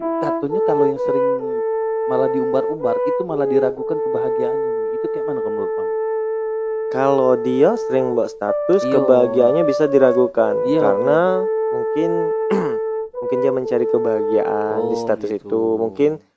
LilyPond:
\new Staff \with { instrumentName = "horn" } { \time 4/4 \tempo 4 = 128 e'4 a'4 b'4 a'4~ | a'2 b'4 gis'4 | a'1~ | a'1~ |
a'2 d''4. cis''8 | d''4 cis''4 b'2 | a'1 | b'4 a'2. | }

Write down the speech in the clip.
katanya kalau yang sering malah diumbar-umbar itu malah diragukan kebahagiaannya Mi. Itu kayak mana kalau menurut kamu? Kalau dia sering buat status, Iya. kebahagiaannya bisa diragukan Iya. karena mungkin mungkin dia mencari kebahagiaan di Oh, status gitu. itu. Mungkin